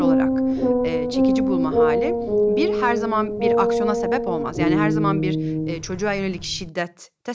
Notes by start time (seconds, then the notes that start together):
0.00 C4
0.60 B3
1.13 C4
1.72 A#3
2.26 G#3
3.39 A#3
4.56 D#3